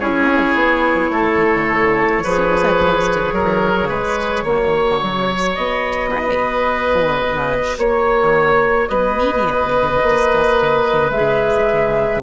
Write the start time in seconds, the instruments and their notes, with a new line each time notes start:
0.00 bassoon C#4, clarinet E4, oboe G#4, flute C#5
0.54 bassoon B3
1.10 bassoon A3, oboe A4
2.23 bassoon F3, clarinet G#4, oboe B4
3.32 bassoon F#3, oboe A#4
3.88 bassoon G#3, oboe B4
4.43 bassoon A#3, clarinet F#4, oboe C#5
5.02 bassoon F#3
5.54 bassoon B3, flute D#5
6.10 oboe B4
7.77 bassoon A#3, oboe C#5, flute C#5
8.88 bassoon B3, oboe B4, flute D#5
10.02 bassoon A#3
11.10 bassoon G#3, clarinet G#4, flute E5